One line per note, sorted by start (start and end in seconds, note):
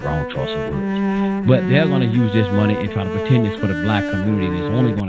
0.00 0.34 B3
0.36 0.71 A3
0.71 1.42 G3
1.42 2.14 F#3
2.16 2.86 B3
2.86 3.57 A3
3.57 4.26 D4
4.26 4.98 D3